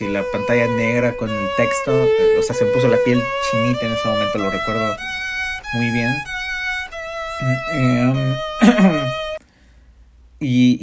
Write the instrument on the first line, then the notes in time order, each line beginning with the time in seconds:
violin
0.00 B4
1.26 C#5
1.86 A4
2.52 B4
3.12 C#5
3.73 D5
4.38 E5
4.97 F#5
5.63 G#5
6.25 F#5
6.91 E5
8.13 D#5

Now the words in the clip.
y la pantalla negra con el texto, o sea, se me puso la piel chinita en ese momento, lo recuerdo muy bien. Y,